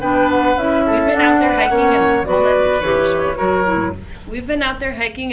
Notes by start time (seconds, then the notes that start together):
0.00 B3 D4 B4 G5
0.30 F#5
0.56 C#4 E4 E5
0.85 A4
1.10 D4 F#5
1.40 B4
1.69 A#3 C#4 C#5
2.23 B3 F#4 B4 D5
2.80 E3 G4 C#5
3.35 F#3 F#4 A#4
3.64 E4